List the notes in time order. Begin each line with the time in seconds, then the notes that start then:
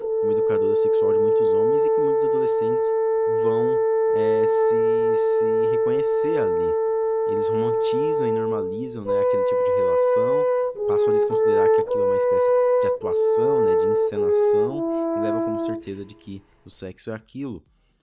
0.00 A4
9.05 B4
10.75 G#4
11.29 A4
11.87 B4
13.00 A4
14.14 G#4
14.69 E4